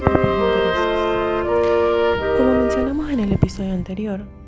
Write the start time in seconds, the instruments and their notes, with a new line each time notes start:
0.00 bassoon C4, clarinet G4, oboe C5, flute D#5
0.38 bassoon A#3
0.73 bassoon A3, clarinet F4
1.43 bassoon A#3, oboe A#4, flute D5
2.16 bassoon D#3, clarinet G4, flute D#5